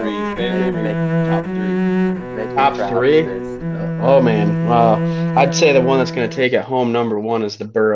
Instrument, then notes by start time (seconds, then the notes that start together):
cello
0.00 G#3
0.38 F#3
0.72 E3
1.45 F#3
2.18 B2
3.59 E3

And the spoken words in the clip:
three your favorite make, or make, top three. Make top three. Uh, oh man, uh, I'd say the one that's going to take it home number one is the bur